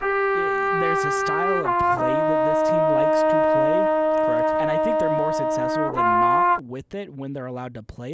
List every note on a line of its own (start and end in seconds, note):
0.01 1.64 G4
1.64 1.97 F4
1.97 5.93 D#4
5.96 6.59 F4